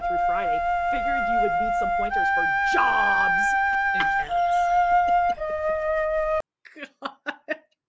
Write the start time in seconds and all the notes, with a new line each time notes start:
0.00 F5
2.09 G5
4.28 F5
5.36 D#5